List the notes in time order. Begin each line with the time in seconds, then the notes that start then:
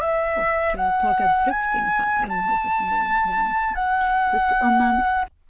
0.00 E5
0.76 F#5
1.50 G#5
2.28 A5
3.75 F#5